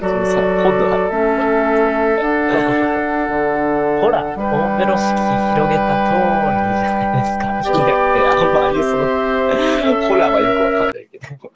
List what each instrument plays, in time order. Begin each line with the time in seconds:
0.00 bassoon F#3, clarinet F#4, oboe A4, flute D5
1.09 bassoon A3, clarinet C#4, flute E5
2.18 clarinet D4, bassoon D4, flute F#5
3.28 bassoon D3
4.35 bassoon G3, oboe B4, flute G5
7.63 bassoon B3, clarinet G4, oboe D5
8.73 bassoon C4, oboe C5, flute E5
9.82 bassoon C#4, clarinet A4, oboe E5
10.38 clarinet A#4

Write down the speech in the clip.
13、本の話、これ本当は。そうそうそうそう。ほら、大風呂敷広げた通りじゃないですか。いや、いや、あんまりその、ホラーはよくわかんないけど。